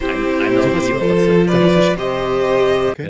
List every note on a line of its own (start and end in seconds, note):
0.00 1.00 C4
0.00 0.99 E4
0.00 0.99 G4
0.00 1.47 C5
1.00 1.96 F3
1.00 1.97 F4
1.00 1.47 A4
1.47 1.97 B4
1.47 1.96 D5
1.96 2.94 C3
1.96 2.94 G4
1.96 2.94 C5
1.96 2.94 D#5